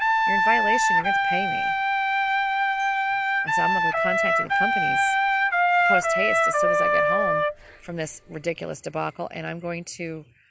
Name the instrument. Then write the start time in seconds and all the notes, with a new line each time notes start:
trumpet
0.00 A5
1.03 G5
3.46 A5
3.93 E5
4.49 G5
5.51 F5
6.03 E5
6.52 D5